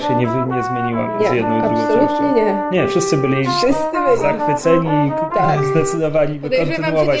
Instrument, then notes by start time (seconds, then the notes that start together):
trombone
0.00 D4
0.23 E4
0.50 F#4
0.93 E4
1.40 D4
2.76 G4
3.45 F4
3.70 D#4
3.94 F4
4.20 D#4
4.37 D4
4.62 C4
4.87 D4
5.08 D#4
5.30 F4
5.55 G4